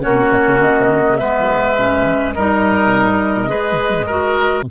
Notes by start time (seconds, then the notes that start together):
0.00 A#3 C#4 F#4 C#5
0.60 D#5
1.17 G#3 B3 B4 E5
1.76 C#4
2.33 G3 D#4 A#4 D#5
3.47 G#3 G#4 B4
4.06 F#4 A#4